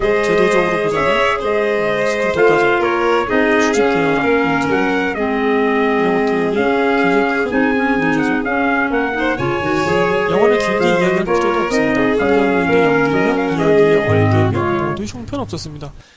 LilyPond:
<<
  \new Staff \with { instrumentName = "trumpet" } { \time 4/4 \tempo 4 = 128 dis''2 e''4 dis''4~ | dis''4 f''4 cis''4 dis''4 | f''2 fis''4 dis''4~ | dis''2 f''2 |
gis''4. fis''8 f''4 fis''4 | gis''2 dis''4 f''8 dis''8 | cis''4 dis''4 f''2 | dis''8 f''16 fis''16 dis''2 cis''4 | }
  \new Staff \with { instrumentName = "violin" } { \time 4/4 c''2 cis''4 c''4~ | c''2 ais'4 gis'4~ | gis'4 ais'2 gis'4~ | gis'1~ |
gis'2. ais'8 c''8 | cis''2~ cis''8 c''4. | ais'4. gis'4. ais'4~ | ais'4 gis'4. fis'8 f'4 | }
  \new Staff \with { instrumentName = "clarinet" } { \time 4/4 gis'1~ | gis'4 f'2 dis'4 | cis'2. c'4~ | c'2 cis'2 |
dis'8 cis'8 dis'4 cis'4. dis'8 | f'8 fis'8 gis'2~ gis'8 fis'8 | f'4 dis'4 cis'2~ | cis'2 c'4 gis4 | }
  \new Staff \with { instrumentName = "tuba" } { \time 4/4 gis2 cis'4 gis4~ | gis4 a4 ais4 c'4 | cis'4 ais4 fis4 gis4~ | gis2 cis'2 |
c'2 cis'4 ais4 | cis8 dis8 f8 fis8 gis4 f4 | ais4 c'4 cis'4 ais4 | fis4 gis4 gis,4 cis4 | }
>>